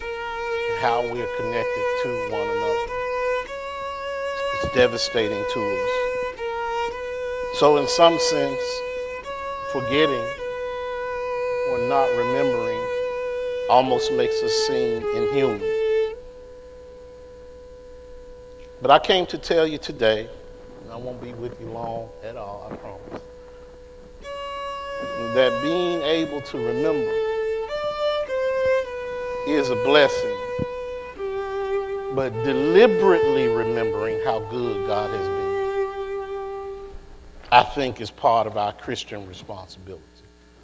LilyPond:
\new Staff \with { instrumentName = "violin" } { \time 4/4 \tempo 4 = 52 ais'4 b'4 ais'8 b'8 cis''4~ | cis''8 b'4 ais'8 b'2 | cis''4 b'2. | a'4 gis'8 a'8 b'2~ |
b'1~ | b'4 cis''2 a'4 | d''8 c''8 b'2 g'4 | a'2 g'2 | }